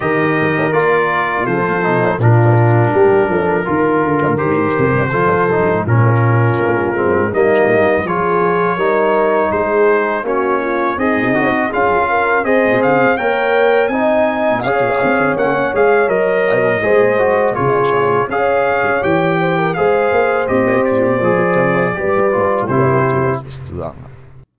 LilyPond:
<<
  \new Staff \with { instrumentName = "trumpet" } { \time 4/4 \tempo 4 = 82 dis''4 d''4 c''4 ais'4~ | ais'2 c''2 | ais'2 dis''4 cis''4~ | cis''4 c''4 cis''4 dis''4 |
f''4 dis''8 f''8 g''4 gis''4 | f''4 fis''8 f''8 dis''2 | cis''4 f''4 g''4 f''4 | dis''8 d''2~ d''8 c''4 | }
  \new Staff \with { instrumentName = "horn" } { \time 4/4 ais'2 a'4 f'4 | g'8 a'8 ais'2 a'4 | f'2 dis'4 gis'4 | ais'4 gis'4 fis'8 f'8 dis'4 |
gis'8 ais'8 c''4 cis''4 dis''4 | cis''2. c''4 | gis'4 cis''4. c''16 ais'16 c''4~ | c''2 b'4 g'4 | }
  \new Staff \with { instrumentName = "trombone" } { \time 4/4 g'4 f'4. dis'8 d'4~ | d'4 f'4 g'4 f'8 dis'8 | cis'4. c'8 ais4 f'4 | dis'2 cis'4 gis'8 fis'8 |
f'4 gis'4 ais'4 dis'4 | gis'4 cis'8 gis'8 ais'4 gis'8 fis'8 | f'4 gis'4 g'4 gis'4 | g'4 gis'4 g'8 f'8 e'4 | }
  \new Staff \with { instrumentName = "tuba" } { \time 4/4 dis4 ais4 f4 ais,4 | g8 f8 dis8 d8 dis8 c8 f4 | ais,4 ais8 gis8 g4 f4 | g4 gis4 ais4 c'4 |
cis'4 c'4 ais4 c'4 | cis'8 c'8 ais8 gis8 fis4 gis4 | cis4 cis'4 e4 gis8 ais8 | c'4 f4 g4 c4 | }
>>